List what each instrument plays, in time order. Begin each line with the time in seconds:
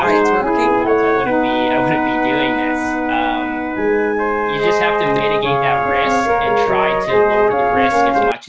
0.00 tuba G#3, saxophone D#4, trumpet C5, flute G#5
0.22 flute F#5
0.40 tuba C#4, saxophone E4, trumpet G#4, flute G#5
0.64 tuba B3
0.84 tuba A3, trumpet C#5, flute F#5
1.24 tuba B3, saxophone D#4, trumpet B4
3.76 tuba G#3, flute G#5
4.18 trumpet C5
4.58 saxophone G#4, flute D#5
5.42 tuba C#3, trumpet C#5, flute F5
5.85 tuba C#4
6.05 tuba C4
6.24 tuba A#3, saxophone A#4
6.45 tuba G#3
6.67 tuba F#3, flute D#5
7.08 tuba G#3, saxophone G#4, trumpet C5
7.49 tuba C#4, trumpet C#5, flute F5
7.74 tuba C4
7.88 tuba A#3, saxophone C#4
8.14 tuba G#3, trumpet C5